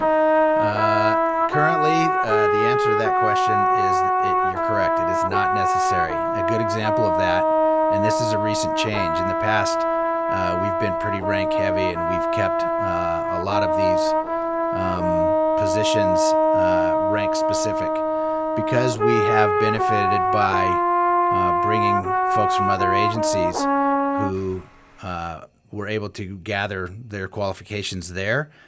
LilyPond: \new Staff \with { instrumentName = "trombone" } { \time 4/4 \tempo 4 = 79 dis'4 e'4 fis'4 gis'4 | fis'2 e'4 fis'4 | e'4 dis'2~ dis'8. e'16~ | e'2~ e'8. dis'4 e'16~ |
e'4.~ e'16 dis'4 e'4 dis'16~ | dis'1~ | dis'4 gis'4 fis'4 f'4~ | f'4 fis'4 f'8 dis'8 cis'4 | }